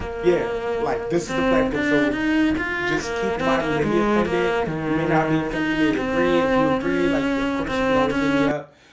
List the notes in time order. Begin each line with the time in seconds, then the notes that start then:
0.00 A#3
1.28 C4
1.74 D4
2.12 D#4
2.57 F4
3.00 A#3
3.40 C4
3.60 A#3
3.83 G#3
4.25 A#3
4.66 D#3
5.51 D#4
5.97 C4
6.81 C#4
7.67 C4
8.10 C#4